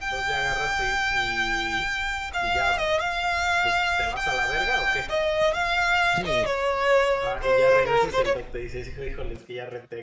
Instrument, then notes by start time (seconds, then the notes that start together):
violin
0.00 G5
2.33 F5
2.78 D#5
3.00 F5
4.16 G5
5.09 D#5
5.53 F5
6.25 D#5
6.45 C#5
7.42 C5
7.85 A#4
8.12 C5
8.24 C#5